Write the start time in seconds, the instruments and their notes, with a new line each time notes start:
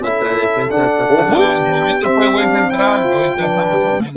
0.00 tuba C#4, trombone E4, horn A4, trumpet E5
0.70 trombone D4, tuba D4, trumpet F#5
1.34 tuba B3, horn G4, trumpet G5
2.01 trombone C4, tuba C4, trumpet E5
2.37 trombone D4, trumpet F5
2.69 trombone E4, horn C5, trumpet G5
3.03 tuba F4
3.35 tuba F3, trombone D4, horn B4
3.71 tuba G3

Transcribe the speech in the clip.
Nuestra defensa está la- Ah, en su momento fue buen central, ahorita está más o menos.